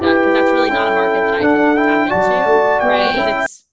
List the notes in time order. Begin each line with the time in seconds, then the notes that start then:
0.00 E4 G4 B4 G5
0.68 C#4 E4 A4
1.40 D4 F#5
1.76 E4 G5
2.07 F#4 D5 A5
2.14 F#3
2.45 A3
2.79 B3 G5
3.15 C#4 E4 E5